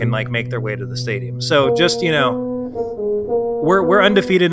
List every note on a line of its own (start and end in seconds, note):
0.00 1.62 B2
1.62 2.16 A#3
2.16 2.71 B3
2.75 2.96 A#3
2.96 3.23 G#3
3.28 3.79 A#3
3.79 4.34 B3